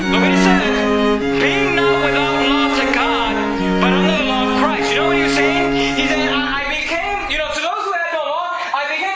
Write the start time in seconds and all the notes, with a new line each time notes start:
0.00 F#3 C#4 A#4 F#5
0.34 E5
0.60 G#3 C4 G#4 D#5
1.20 C#3 C#4 F5
2.43 C#4
2.70 C4
2.96 A#3 A#4
3.27 G#3
3.58 F#3 D#5
4.15 G#3 C4 G#4
4.76 C#3 C#4 F5
5.94 C4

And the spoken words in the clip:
Look what he said. Being not without law to God, but under the law of Christ. You know what he was saying? He said, I, I became, you know, to those who had no law, I became